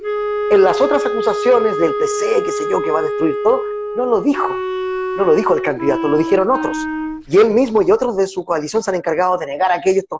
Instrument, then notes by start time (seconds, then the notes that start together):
clarinet
0.00 G#4
4.31 F#4
5.74 E4
6.48 D#4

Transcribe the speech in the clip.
En las otras acusaciones del PC, qué sé yo, que va a destruir todo, no lo dijo. No lo dijo el candidato, lo dijeron otros y él mismo y otros de su coalición se han encargado de negar aquello.